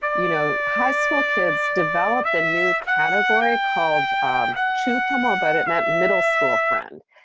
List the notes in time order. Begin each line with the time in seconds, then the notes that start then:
0.02 D5
2.24 E5
2.86 F#5
3.41 G5
4.55 F#5
5.67 E5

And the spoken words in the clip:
you know, high school kids developed a new category called um, chutomo, but it meant middle school friend.